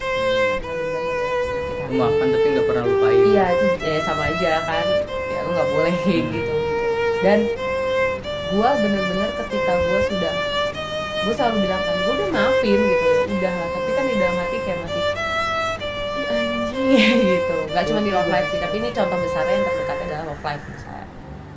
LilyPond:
\new Staff \with { instrumentName = "violin" } { \time 4/4 \tempo 4 = 95 c''4 b'2 a'4~ | a'8 g'4 c''8 e''4. d''8 | c''2 ais'2 | c''4 d''2 c''4 |
d''4 dis''4 d''4. c''8 | b'4 c''2~ c''8 d''8 | e''4 d''4. c''4. | d''2 c''2 | }